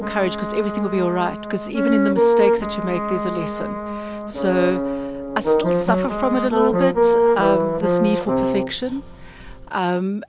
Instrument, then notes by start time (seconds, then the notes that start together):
bassoon
0.00 G#3
1.72 C#4
2.15 A#3
2.59 G#3
4.33 C#3
5.44 D#3
5.63 F3
5.85 F#3
6.07 G#3
6.50 A3
6.71 F3
6.94 A#3
7.37 E3
7.80 F3
8.25 C3